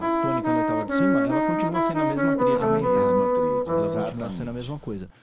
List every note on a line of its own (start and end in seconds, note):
0.00 0.42 E4
0.42 0.86 D#4
0.88 1.28 C#4
1.28 1.71 D#4
1.73 1.94 E4
1.94 2.15 D#4
2.15 2.37 C#4
2.37 2.58 B3
2.60 2.80 A3
2.80 3.65 B3
3.65 4.08 E3